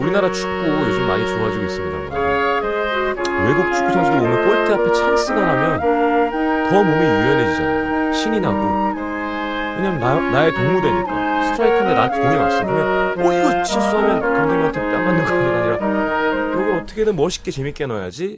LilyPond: <<
  \new Staff \with { instrumentName = "flute" } { \time 4/4 \tempo 4 = 114 cis''1 | f''4 dis''4 cis''4 f''4 | dis''4 d''4 dis''4 f''4 | g''1 |
ais''4 gis''2. | ais''4 gis''4 fis''4 f''4 | dis''4 f''4 dis''4 cis''4 | c''4 d''4 dis''4 c''4 | }
  \new Staff \with { instrumentName = "oboe" } { \time 4/4 ais'1 | cis''4 c''4 gis'4. ais'8 | c''4 ais'4 g'4 ais'4~ | ais'1~ |
ais'4 c''2 cis''4~ | cis''4 c''4 cis''8 dis''8 cis''8 c''8 | ais'4 c''4 ais'4 f'8 g'8 | gis'2 ais'4. gis'8 | }
  \new Staff \with { instrumentName = "clarinet" } { \time 4/4 fis'1 | gis'4. fis'8 f'2~ | f'2 dis'4 d'4 | dis'1~ |
dis'2. f'4 | fis'8 f'8 dis'4 ais'4 gis'4 | fis'4 f'4 ais8 c'8 cis'4 | dis'4 f'4 dis'2 | }
  \new Staff \with { instrumentName = "bassoon" } { \time 4/4 fis1 | cis4 gis4 cis4 cis'4 | a4 ais4 c'4 ais4 | dis'4 dis2 dis'4 |
g4 gis2 cis'4 | fis4 gis4 ais8 c'8 cis'4 | fis4 f4 g8 a8 ais4 | gis8 fis8 f4 g8 dis8 gis4 | }
>>